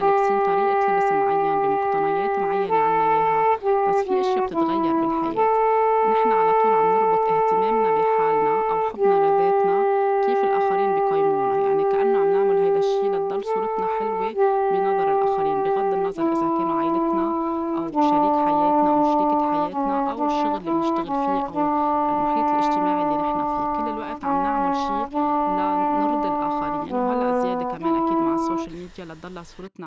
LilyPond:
\new Staff \with { instrumentName = "saxophone" } { \time 4/4 \tempo 4 = 67 g'2. a'4 | g'8 fis'8 e'4 a'2~ | a'2 g'2~ | g'2. a'4 |
g'2 e'2 | d'2 cis'8 d'8 e'8 cis'8 | d'2. cis'4 | d'2 b4 e'4 | }